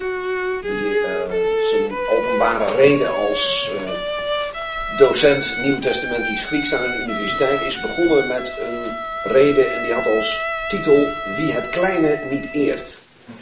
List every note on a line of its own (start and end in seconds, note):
0.00 0.62 F#4
0.62 1.26 G#4
1.30 1.90 A4
1.90 2.54 B4
2.59 3.87 C#5
3.87 4.51 D5
4.53 5.16 E5
5.16 5.81 F#5
5.81 6.43 G5
6.43 7.07 F#5
7.07 7.72 E5
7.74 8.36 F#5
8.36 12.88 E5